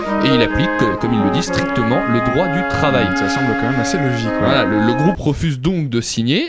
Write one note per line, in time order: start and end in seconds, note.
0.00 0.27 G3
0.00 0.98 D#4
0.00 0.48 A#4
0.00 0.47 D#5
0.27 0.48 D#3
0.48 1.17 G#3
0.48 0.95 G#4
0.48 0.97 C5
0.97 1.45 C4
0.97 1.44 D#4
0.97 1.43 G#4
1.17 1.41 F#3
1.45 1.67 F3
1.45 2.14 C#4
1.45 5.15 G#4
1.45 1.90 C#5
1.67 1.88 C#3
1.88 2.34 G#3
1.88 2.34 D#5
2.16 2.39 C4
2.34 3.74 C#3
2.34 4.22 C#4
2.34 4.20 F5
3.74 4.20 C#4
4.21 5.15 C4
4.21 5.15 D#4
4.21 4.68 D#5
4.71 5.15 G#5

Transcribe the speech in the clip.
et il applique, comme il le dit, strictement le droit du travail. Mhm, Ça semble quand même assez logique. ouais. Voilà, le, le groupe refuse donc de signer.